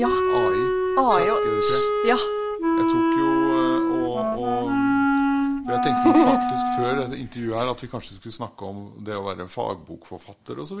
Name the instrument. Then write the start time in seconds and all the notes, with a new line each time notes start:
clarinet
0.00 F#4
1.07 G#4
2.59 E4
4.10 A3
4.39 B3
4.63 C#4
5.62 B3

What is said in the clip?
Ja. AI. AI og Ja. Jeg tok jo eh, og, og Jeg tenkte jo faktisk før dette intervjuet her at vi kanskje skulle snakke om det å være en fagbokforfatter osv.